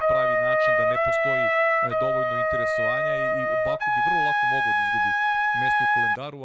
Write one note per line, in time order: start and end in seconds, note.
0.00 0.94 D#5
0.94 1.89 E5
1.90 3.79 D#5
3.79 6.16 G#5